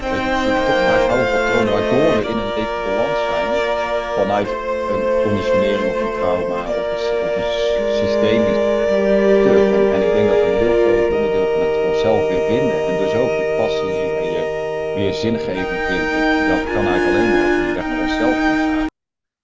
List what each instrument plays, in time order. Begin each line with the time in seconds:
0.00 cello C4, viola D#4, violin C5 G5
0.57 cello A#3
1.09 cello A3, viola F4, violin F5
1.65 violin D#5
2.21 cello A#3, violin A#4 D5
4.43 cello A3, violin C5
6.64 cello A#3, violin D5
6.70 violin A#4
7.78 cello G#3
8.87 cello G3, viola G4
9.99 cello A#3, viola G#4
10.59 viola F4
11.09 cello D#3, viola G4, violin D#5
15.53 cello D#4, viola D#4, violin G5
16.66 cello D4, viola F4, violin G#5
17.77 cello D#4, viola D#4, violin G5